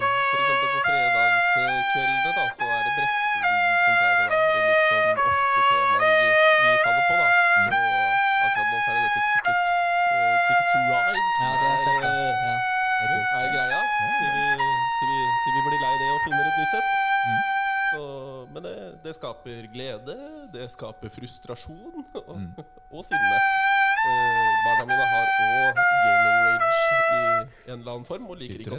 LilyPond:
\new Staff \with { instrumentName = "trumpet" } { \time 4/4 \tempo 4 = 70 cis''4 f''4 g''4 gis''4 | f''4 dis''4 cis''4 dis''4 | f''4 g''4 gis''4 f''4~ | f''4 ais''4 fis''2 |
gis''4 ais''2 g''4~ | g''4 fis''2.~ | fis''2. g''4 | a''4 g''4 f''4 e''4 | }